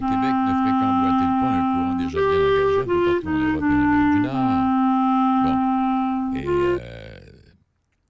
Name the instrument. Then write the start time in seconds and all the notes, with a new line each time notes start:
clarinet
0.01 C4
2.13 G4
2.85 F4
3.21 D#4
3.57 D4
4.29 C4
6.43 F4